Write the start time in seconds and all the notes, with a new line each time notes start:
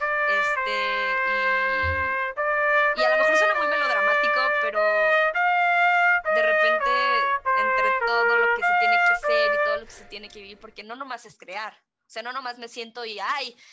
0.00 D5
0.56 C5
2.36 D5
2.96 D#5
3.54 D5
4.74 D#5
5.34 F5
6.24 D#5
6.80 C#5
7.45 C5
8.00 A#4
8.61 F5
9.22 D5